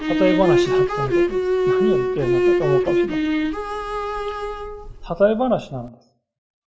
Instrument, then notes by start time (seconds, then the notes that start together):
viola
0.00 D#4
0.43 F4
0.65 F#4
0.88 G#4
1.10 F4
1.29 F#4
2.21 F4
2.61 F#4
2.86 F4
3.08 D#4
3.52 G#4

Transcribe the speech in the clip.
例え話だということです。何を言っているのかと思うかもしれません。例え話なのです。